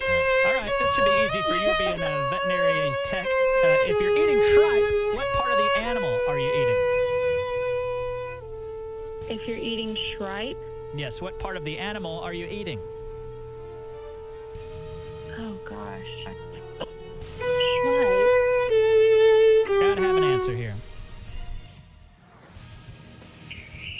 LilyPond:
\new Staff \with { instrumentName = "violin" } { \time 4/4 \tempo 4 = 93 c''4 cis''4 dis''4 cis''4~ | cis''4 c''4 gis'2 | cis''4 b'2.~ | b'4 a'2.~ |
a'1~ | a'1~ | a'2. b'4~ | b'4 a'4. g'8 fis'4 | }